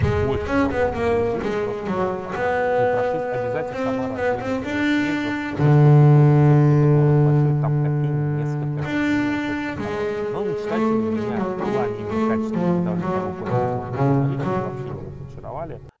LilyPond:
\new Staff \with { instrumentName = "double bass" } { \time 4/4 \tempo 4 = 129 gis4 cis'8 b8 ais4 gis4 | fis4 b2. | c'4 b8 c'8 d'2 | d1~ |
d2. d'4~ | d'4 gis2 a4 | gis8 fis8 gis4 a4 f4 | fis4 b,4 cis4 fis4 | }